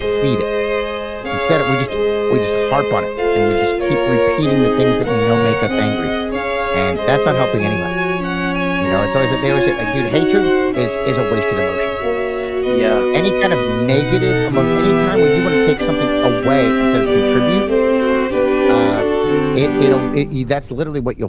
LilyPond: <<
  \new Staff \with { instrumentName = "violin" } { \time 4/4 \tempo 4 = 95 dis''2 f''4 dis''4~ | dis''4 f''4 cis''4 dis''4 | fis''2 f''4 dis''4 | gis''4 fis''8 gis''8 ais''4 gis''4 |
fis''4 e''2. | dis''2 fis''4 e''4 | fis''4 d''4 e''4 d''4 | c''4 b'4 a'4 g'4 | }
  \new Staff \with { instrumentName = "violin" } { \time 4/4 c''2 cis''4 c''4~ | c''2 ais'4 gis'4 | cis''4 dis''4 cis''4 c''4 | cis''1~ |
cis''8 c''8 cis''2. | b'2~ b'8 a'8 g'4 | a'4 g'2.~ | g'8 fis'8 g'4 fis'4 d'4 | }
  \new Staff \with { instrumentName = "viola" } { \time 4/4 gis'1~ | gis'4 f'2 dis'4 | ais'4 gis'2.~ | gis'8 fis'8 cis'4. dis'8 f'8 dis'16 f'16 |
fis'4 gis'2 fis'4~ | fis'2 dis'4 b4 | c'4 d'4 c'4 b4 | c'4 d'4. c'8 b4 | }
  \new Staff \with { instrumentName = "tuba" } { \time 4/4 gis2 cis'4 gis4~ | gis4 a4 ais4 c'4 | ais4 c'4 cis'4 gis8 fis8 | f2 fis4 cis'4 |
dis'4 cis'2 ais4 | b2 b,4 e4 | a4 b4 c'4 g4 | a4 b8 c'8 d'8 d8 g4 | }
>>